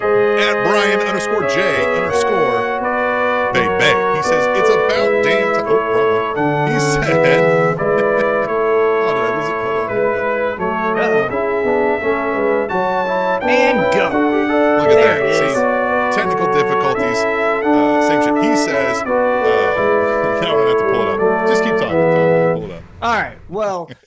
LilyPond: <<
  \new Staff \with { instrumentName = "trumpet" } { \time 4/4 \tempo 4 = 85 dis''2 e''4 fis''4 | d''4 cis''4 d''4 e''4 | cis''4 fis''4 e''4 d''4 | cis''2 b'4 cis''8 dis''8 |
e''2 a''4 g''4 | fis''4 e''4 d''4 cis''4 | e''4 fis''4 e''4 d''4~ | d''4 cis''4 d''4 e''4 | }
  \new Staff \with { instrumentName = "horn" } { \time 4/4 c''2 cis''2 | b'4 ais'4 b'2 | a'2 gis'4 b'4 | a'2 b'4 a'4 |
gis'4 a'8 b'8 cis''4 b'4 | a'8 d''4 cis''4 b'8 a'4~ | a'2. b'4~ | b'4 a'2 gis'4 | }
  \new Staff \with { instrumentName = "trombone" } { \time 4/4 gis'2. fis'4~ | fis'2. e'4~ | e'4 d'8 cis'8 b4 e'4~ | e'2. a4 |
e'8 d'8 cis'4 fis'8 e'8 d'8 e'8 | fis'16 g'16 a'4 g'8 fis'2 | e'4 d'4. e'8 fis'4 | e'2 a4 b4 | }
  \new Staff \with { instrumentName = "tuba" } { \time 4/4 gis2 cis'8 b8 ais4 | b4 fis4 b8 a8 gis4 | a4 d4 e4 gis4 | a2 gis4 fis4 |
cis'8 b8 a8 gis8 fis4 b8 cis'8 | d'4 a4 b4 fis4 | cis'4 d'4. cis'8 b8 a8 | gis4 a8 g8 fis4 e4 | }
>>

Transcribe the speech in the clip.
at Brian underscore J underscore Bay Bay. He says it's about damn time. Oh, wrong one. He said, "Oh, did I lose it? Hold on. Here we go. Uh oh. And go. Look at There that. it is. See, technical difficulties. Uh, same shit. He says, uh, now I'm going to have to pull it up. Just keep talking, Tom. Let me pull it up. All right. Well,